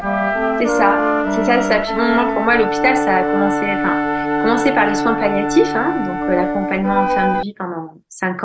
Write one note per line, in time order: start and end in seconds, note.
0.00 0.32 G3
0.00 0.32 A#3
0.00 0.62 G4
0.00 0.64 E5
0.33 0.64 A3
0.33 0.60 C4
0.60 0.94 A#3
0.60 1.84 D4
0.60 1.24 F4
0.60 1.23 D5
0.94 1.24 A3
1.23 1.86 G3
1.23 1.85 A#4
1.23 2.47 E5
1.85 2.48 A3
1.85 2.49 C#4
1.85 6.80 A4
2.48 6.18 D3
2.48 7.43 D4
2.48 6.82 F#5
6.18 6.80 D4
6.82 7.43 B3
6.82 7.43 B4
6.82 7.43 G5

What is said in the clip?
C'est ça. c'est ça, ça. Puis bon, moi, pour moi, l'hôpital, ça a commencé, enfin, commencé par les soins palliatifs, hein, donc euh, l'accompagnement en fin de vie pendant cinq